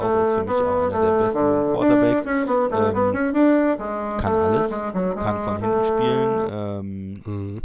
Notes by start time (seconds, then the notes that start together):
0.00 A3
0.46 B3
0.92 A3
1.33 D3
1.79 D4
2.24 C#4
2.46 B3
2.70 A3
2.93 B3
3.13 C#4
3.33 D4
3.78 G#3
4.24 A3
4.70 G#3
4.93 F#3
5.15 G#3
5.61 A3